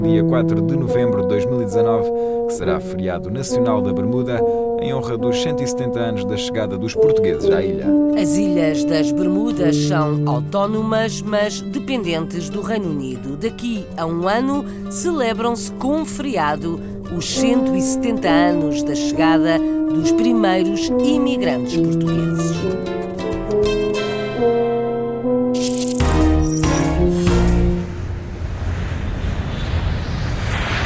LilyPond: \new Staff \with { instrumentName = "tuba" } { \time 4/4 \tempo 4 = 69 e4 b4 ais4 fis4 | b4 ais4 b2 | a8 g8 d'2 d4 | g1~ |
g1 | c'4 d'4 dis'4 e'4 | b4 e4 fis4 gis4 | ais4 b4 dis4 f4 | }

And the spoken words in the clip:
dia 4 de novembro de 2019, que será feriado nacional da Bermuda, em honra dos 170 anos da chegada dos portugueses à ilha. As ilhas das Bermudas são autónomas, mas dependentes do Reino Unido. Daqui a um ano celebram-se com feriado os 170 anos da chegada dos primeiros imigrantes portugueses.